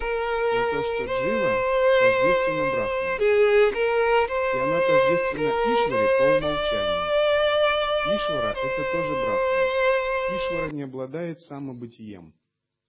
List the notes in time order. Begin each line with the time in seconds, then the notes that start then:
0.00 A#4
1.06 C5
3.19 G#4
3.74 A#4
4.28 C5
5.37 A#4
5.90 C5
6.40 D5
8.54 C5